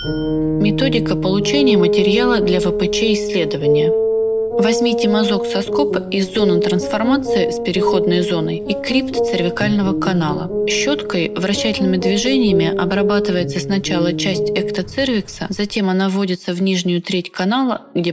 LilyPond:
\new Staff \with { instrumentName = "tuba" } { \time 4/4 \tempo 4 = 130 dis2. gis4~ | gis2.~ gis8. a16~ | a4.~ a16 ais2~ ais16~ | ais16 gis8 fis4 gis4 cis'8 c'8 ais16~ |
ais8. gis2 cis'8 c'8 ais16~ | ais8. cis8 dis8 f8 fis8 gis4~ gis16~ | gis4 cis'8 c'8 ais8 gis8 g4 | gis4 cis4 dis4 gis4 | }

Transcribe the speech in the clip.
Методика получения материала для ВПЧ-исследования– Возьмите мазок соскоп из зоны трансформации с переходной зоной и крипт цервикального канала. Щеткой вращательными движениями обрабатывается сначала часть эктоцервикса, затем она вводится в нижнюю треть канала, где